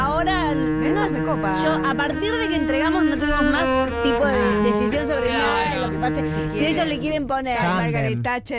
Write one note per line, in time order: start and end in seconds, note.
0.00 2.12 D#3
2.12 3.18 D#4
3.19 3.55 D4
3.55 3.88 C4
3.88 4.21 A#3
4.21 4.92 G#3
4.94 5.65 A#3
5.65 7.06 D#3